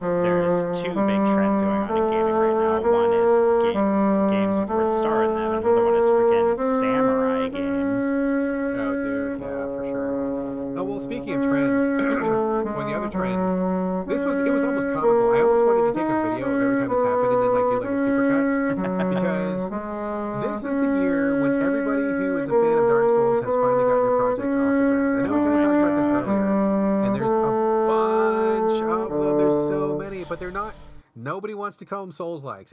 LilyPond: \new Staff \with { instrumentName = "bassoon" } { \time 4/4 \tempo 4 = 64 f4 g4 a4 ais4 | g4 a4 ais4 c'4 | cis'2 cis2 | cis'4 a8 gis8 fis4 cis'4 |
ais4 dis'8 cis'8 b4 cis'4 | fis4 gis4 cis'2 | ais4 b4 cis'4 d'4 | g4 a2 d4 | }